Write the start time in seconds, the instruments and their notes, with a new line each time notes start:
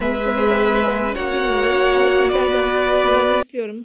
0.00 cello G#3, viola G#4, violin B4 E5
1.14 cello A#3, viola F#4, violin C#5 F#5
2.28 cello B3, violin B4 D5